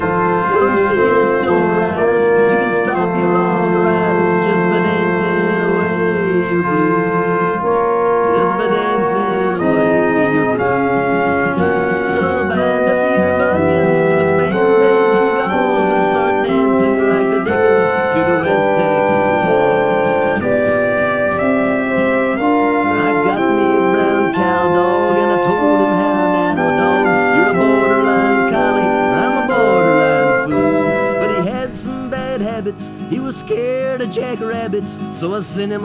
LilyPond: <<
  \new Staff \with { instrumentName = "trumpet" } { \time 4/4 \tempo 4 = 61 c''2 d''4 c''4~ | c''2.~ c''8. cis''16~ | cis''4.~ cis''16 dis''4 f''4 fis''16~ | fis''8. dis''4 e''4 fis''4 g''16~ |
g''8. e''4 fis''4 g''4~ g''16~ | g''8. d''4 e''4 f''4 g''16~ | g''8. a''2~ a''16 g''8 f''8 | e''8 f''8 g''4 f''4 e''4 | }
  \new Staff \with { instrumentName = "horn" } { \time 4/4 a'8 g'8 f'2.~ | f'2~ f'8. a'4 ais'16~ | ais'4.~ ais'16 gis'2 fis'16~ | fis'4.~ fis'16 g'4 a'4 g'16~ |
g'4.~ g'16 c''4 b'4 c''16~ | c''8. d''4. c''8 ais'8 a'8 g'16~ | g'8. c''4~ c''16 d''4 g'4~ | g'2 c''4 b'4 | }
  \new Staff \with { instrumentName = "trombone" } { \time 4/4 f'4 c'8 a8 ais4 a4~ | a2~ a8. f'4~ f'16~ | f'8. fis'4 dis'4 cis'4~ cis'16~ | cis'8. b2 c'4 d'16~ |
d'8. c'8 g'8 a'4 d'4~ d'16~ | d'8. g'2 f'4 c'16~ | c'8. f'2~ f'16 d'4 | c'4 d'4 c'4 e'4 | }
  \new Staff \with { instrumentName = "tuba" } { \time 4/4 f8 g8 a8 f8 ais4 f4~ | f2.~ f8. ais16~ | ais4.~ ais16 c'4 cis'4 ais16~ | ais8. b4 e4 a4 b16~ |
b8. c'4 a4 g4 a16~ | a8. b4 c'4 d'4 e'16~ | e'4 f'4 d'4 b4 | c'4 b4 a4 g4 | }
>>